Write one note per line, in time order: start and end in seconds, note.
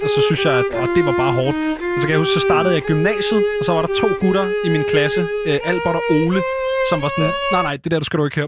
0.00 0.35 G#4
0.36 0.71 G4
0.74 1.43 F4
1.44 1.79 D#4
1.79 2.11 F4
2.11 2.80 G4
2.83 3.87 G#4
3.87 4.20 G4
4.20 5.59 G#4
5.59 6.29 A#4
6.30 6.99 C5
6.99 7.69 C#5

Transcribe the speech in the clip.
og så synes jeg, at Ja. åh, det var bare hårdt. Og så kan jeg huske, så startede jeg i gymnasiet, og så var der to gutter i min klasse, øh, Albert og Ole, som var sådan, Ja. nej, nej, det der, du skal du ikke høre.